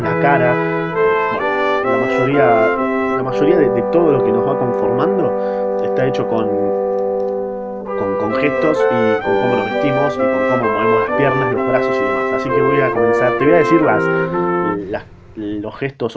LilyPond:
<<
  \new Staff \with { instrumentName = "trumpet" } { \time 4/4 \tempo 4 = 130 b'2 c''4 d''4 | e''4 f''4 e''4 d''4~ | d''1~ | d''1~ |
d''2 e''4 fis''4 | g''2 e''4 c''4 | d''4 e''2 c''4 | d''4 c''4 ais'4 a'4 | }
  \new Staff \with { instrumentName = "horn" } { \time 4/4 gis'2 a'4 g'4~ | g'4 f'4 g'2~ | g'1~ | g'1~ |
g'4 b'4 c''2 | b'4 d''4 c''4 a'4 | g'2. f'4~ | f'2 g'4 f'4 | }
  \new Staff \with { instrumentName = "trombone" } { \time 4/4 e'2. d'4 | c'8 b8 c'2 b4~ | b1~ | b1~ |
b4 g'2 a'4 | d'4 g'2 e'4 | d'4 c'2. | ais4 c'2. | }
  \new Staff \with { instrumentName = "tuba" } { \time 4/4 e2 a4 b4 | c'4 a4 c'4 g4~ | g1~ | g1~ |
g2 c'8 b8 a4 | g4 b4 c'4 a4 | b4 c'2 a4 | ais4 a4 e4 f4 | }
>>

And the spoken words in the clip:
la cara. eh, bueno, la mayoría, la mayoría de, todo lo que nos va conformando está hecho con con, gestos y con cómo nos vestimos y con cómo movemos las piernas, los brazos y demás. Así que voy a comenzar, te voy a decir las- los gestos